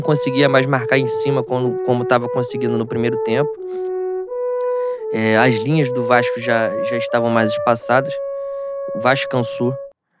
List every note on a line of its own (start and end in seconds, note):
0.00 0.71 B4
0.76 1.47 A4
1.47 2.17 F#4
2.18 2.48 B4
2.48 2.84 G#4
2.87 3.56 A4
3.56 4.27 F#4
4.27 4.98 B4
4.98 5.68 A4
5.70 6.40 B4
6.40 7.08 C#5
7.08 7.79 D5
7.80 9.92 C#5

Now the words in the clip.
conseguia mais marcar em cima como, como tava conseguindo no primeiro tempo. É, as linhas do Vasco já, já estavam mais espaçadas. O Vasco cansou.